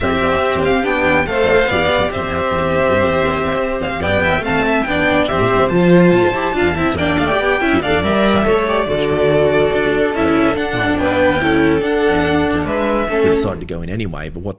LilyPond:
<<
  \new Staff \with { instrumentName = "violin" } { \time 4/4 \tempo 4 = 142 e''4. f''8 g''4 f''4~ | f''4 e''2.~ | e''4 f''8 g''4 a''4 g''8~ | g''8 e''4 a''2~ a''8~ |
a''8 g''8 f''16 g''4~ g''16 f''8 e''4~ | e''8 d''2.~ d''8 | e''4 fis''4 g''2 | fis''2 e''2 | }
  \new Staff \with { instrumentName = "violin" } { \time 4/4 g'2. c''4 | d''4 c''2.~ | c''4. d''8 e''8 f''8 e''8 d''8~ | d''8 c''2. f''8 |
e''8 d''4. e''8 d''4. | cis''4 a'2.~ | a'2 b'4 a'4~ | a'2 b'4 a'4 | }
  \new Staff \with { instrumentName = "viola" } { \time 4/4 c'2 d'4 a'4 | g'1~ | g'2~ g'8 c'4 d'8~ | d'8 g'4 f'4. g'8 f'8 |
e'8 d'8. g'8. e'8 a'8 ais'4 | a'8 g'8 fis'2. | e'4 d'2 e'4 | d'2. cis'4 | }
  \new Staff \with { instrumentName = "cello" } { \time 4/4 c'2 b4 a4 | b4 c'2.~ | c'4. b4 a4 b8~ | b8 c'4 f4 f'8 e'8 d'8 |
c'8 ais8 a8 b8 cis'8 d'8 g4 | a4 d2 d'4 | cis'4 d'4 b4 cis'4 | d'2 gis4 a4 | }
>>